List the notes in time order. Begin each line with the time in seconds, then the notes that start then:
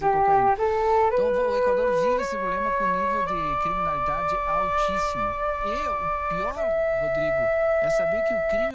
0.01 G4
0.58 A4
1.10 B4
2.18 C#5
3.25 D5
6.56 E5